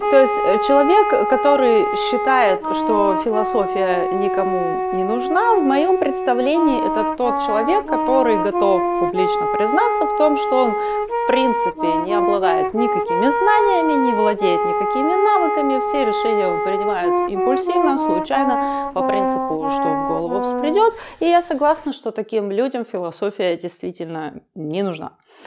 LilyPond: \new Staff \with { instrumentName = "saxophone" } { \time 4/4 \tempo 4 = 92 gis'1 | dis'4 fis'2.~ | fis'2 dis'4 cis'4 | dis'4 f'4 gis'2~ |
gis'4 ais'4 dis'8 f'8 fis'8 gis'8 | ais'2 gis'2~ | gis'2 f'8 fis'8 f'8 dis'8 | cis'4 c'4 cis'4 b4 | }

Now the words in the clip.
То есть э, человек, который считает, что философия никому не нужна, в моем представлении это тот человек, который готов публично признаться в том, что он в принципе не обладает никакими знаниями, не владеет никакими навыками, все решения он принимает импульсивно, случайно, по принципу, что в голову вспредет. И я согласна, что таким людям философия действительно не нужна.